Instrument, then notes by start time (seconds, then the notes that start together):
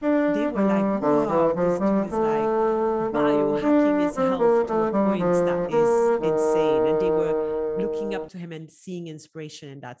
bassoon
0.01 D4
0.54 G3
1.00 D3
1.28 E3
1.55 F3
1.79 G3
2.10 A3
3.11 D3
3.60 D4
4.15 C4
4.38 A#3
4.68 A3
4.91 G3
5.17 F3
5.70 A#3
6.19 D#3